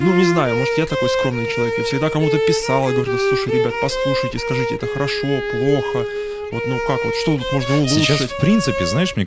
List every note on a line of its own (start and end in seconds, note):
0.00 0.43 F4
0.44 0.87 A#4
0.89 1.31 C5
1.31 2.18 A#4
2.19 2.61 A4
2.61 2.83 A#4
2.85 3.05 G#4
3.05 3.48 G4
3.48 3.69 A4
3.69 3.89 A#4
3.89 4.32 C5
4.35 4.79 A#4
4.80 6.51 G#4
6.51 7.38 A#4
7.39 7.59 C5
7.59 7.81 C#5
7.83 8.27 D#5
8.28 9.15 C#5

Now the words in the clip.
ну, не знаю, может, я такой скромный человек, я всегда кому-то писал, и говорил, слушай, ребят, послушайте, скажите, это хорошо, плохо, вот, ну, как, вот, что тут можно улучшить? Сейчас, в принципе, знаешь, мне